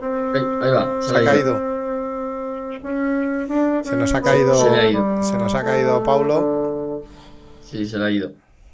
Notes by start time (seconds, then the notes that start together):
0.00 C4
2.83 C#4
3.48 D4
3.84 C#4
4.21 B3
4.57 A3
4.92 G3
5.60 A3
6.30 D3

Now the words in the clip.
Ahí, ahí va, se ha caído. Se nos ha caído. Se, se le ha ido. Se nos ha caído Paulo. Sí, se le ha ido.